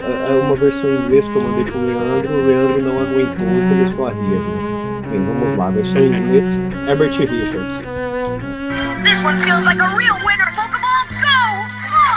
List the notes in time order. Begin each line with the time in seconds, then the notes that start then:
0.00 C4
0.57 C#4
1.11 G#3
1.69 A#3
2.24 C4
2.80 C#4
3.36 F#3
3.91 G#3
5.04 C#3
5.59 F#3
6.73 C#4
7.26 D#4
7.55 C#4
7.84 B3
8.40 C#4
8.97 F#3